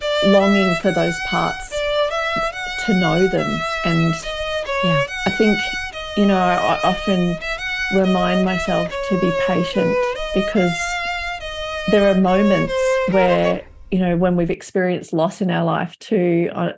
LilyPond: \new Staff \with { instrumentName = "violin" } { \time 4/4 \tempo 4 = 142 d''4 e''4 fis''2 | d''4 e''4 fis''2 | e''2 dis''4 cis''4 | fis''2 dis''2~ |
dis''4. e''8 fis''4 dis''4 | e''8 dis''8 cis''2 b'4 | dis''4 f''2 dis''4~ | dis''4 cis''4 c''4 ais'8 c''16 cis''16 | }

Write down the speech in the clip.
longing for those parts to know them and yeah. I think, you know, I, often remind myself to be patient because there are moments where, you know, when we've experienced loss in our life too uh,